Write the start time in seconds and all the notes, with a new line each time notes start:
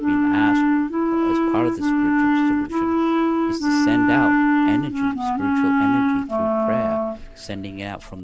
0.00 D4
0.89 E4
1.77 D4
2.69 E4
3.59 D4
4.91 C#4
5.15 B3
5.36 C#4
6.27 A3